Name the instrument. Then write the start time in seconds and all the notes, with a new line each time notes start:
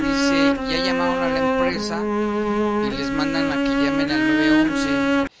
cello
0.00 C#4
0.55 C4
1.73 G#3
2.91 C#4
4.08 D#4
4.67 C#4